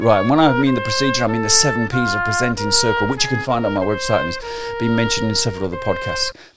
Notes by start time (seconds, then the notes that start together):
0.00 C#5
0.35 A#4
0.65 C5
1.27 A4
1.90 F4
2.56 A#4
3.16 G#4
3.48 A#4
3.80 C5
4.42 A#4
5.71 C5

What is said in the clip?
right. And when I mean the procedure, I mean the seven P's of presenting circle, which you can find on my website and has been mentioned in several other podcasts.